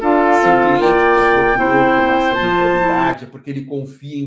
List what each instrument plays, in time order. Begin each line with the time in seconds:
0.00 bassoon D4, clarinet F4, oboe A4, flute F5
0.40 bassoon C4
0.79 bassoon A#3, oboe D5, flute G5
1.56 bassoon C4, clarinet E4, oboe C5
2.34 clarinet F4, flute A5
2.41 bassoon F3
2.79 clarinet E4